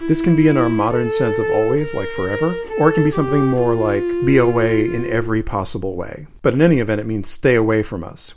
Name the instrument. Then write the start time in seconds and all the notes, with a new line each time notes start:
viola
0.00 E4
0.90 A4
1.78 A#4
2.69 A4
3.12 G4
3.57 F4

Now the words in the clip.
This can be in our modern sense of always, like forever, or it can be something more like be away in every possible way. But in any event, it means stay away from us.